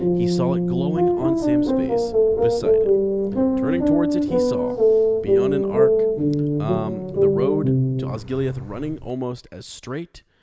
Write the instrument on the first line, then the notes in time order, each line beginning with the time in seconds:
tuba
0.00 F3
0.95 F4
1.21 E4
1.41 D4
1.66 C4
1.89 A#3
2.12 A3
2.37 A#3
2.63 A3
2.84 G3
3.35 C4
3.80 D4
4.30 B3
4.77 A3
5.26 G3
5.73 A3
6.16 D3
6.67 F#3
7.15 G3
7.62 C3